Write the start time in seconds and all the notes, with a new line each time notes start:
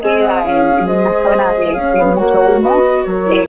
0.00 C4 G#4 D#5 G#5
0.20 F#5
0.43 C#4 C#5 F5
0.86 G#3 C5 D#5
1.73 C#4 C#5 F5
1.98 B3
2.16 A#3 F#4 F#5
2.61 B3 B4 D#5
3.03 F#3 A#4 C#5
3.26 E4